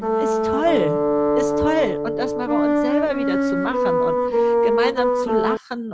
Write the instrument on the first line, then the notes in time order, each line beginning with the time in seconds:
bassoon
0.00 A3
0.63 D3
2.45 D4
3.08 C#4
3.70 B3
4.30 A#3
4.94 B3
5.25 A3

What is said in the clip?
ist toll, ist toll. Und das mal bei uns selber wieder zu machen und gemeinsam zu lachen.